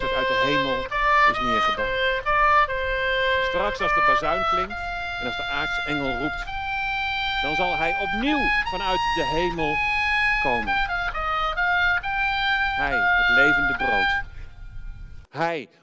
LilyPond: \new Staff \with { instrumentName = "oboe" } { \time 4/4 \tempo 4 = 135 c''2 d''4 dis''4 | c''4 d''4 c''2~ | c''8 d''4 e''4 f''4.~ | f''2~ f''8 g''4.~ |
g''2~ g''8 gis''4 ais''8~ | ais''4. gis''2~ gis''8 | g''8 f''8 dis''4 f''4 g''4~ | g''4 f''2 g''4 | }